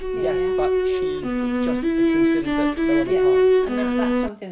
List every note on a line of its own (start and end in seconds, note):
0.00 1.22 F#4
1.22 1.83 B3
1.83 2.44 E4
2.44 2.75 D4
2.77 3.05 E4
3.05 3.67 F#4
3.67 4.28 B3